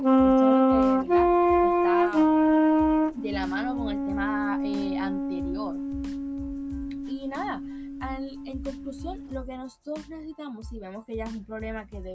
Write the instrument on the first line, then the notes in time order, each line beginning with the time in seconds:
saxophone
0.00 C4
1.05 F4
2.10 D#4
3.10 C#4